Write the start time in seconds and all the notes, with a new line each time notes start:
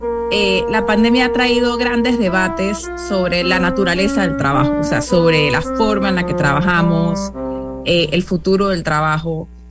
0.00 A#3
2.25 E4
2.82 F4
3.40 C4
3.93 C#4
4.50 D4
5.06 B3
5.62 C4
6.18 F3
6.75 G3
7.31 C3